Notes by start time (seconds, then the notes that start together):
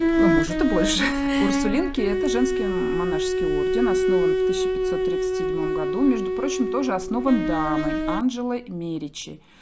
0.00 E4
0.48 D#4
0.97 C#4
1.97 F#4
7.26 D#4